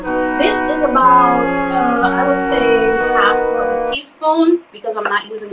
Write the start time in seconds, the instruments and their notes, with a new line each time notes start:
0.00 bassoon B2, clarinet D#4, oboe F#4, flute B4
0.99 bassoon F3, clarinet C#4, oboe G#4, flute C#5
2.00 bassoon F#3, oboe F#4, flute A#4
2.47 bassoon E3
2.95 bassoon D#3, clarinet B3, flute B4
3.50 clarinet A#3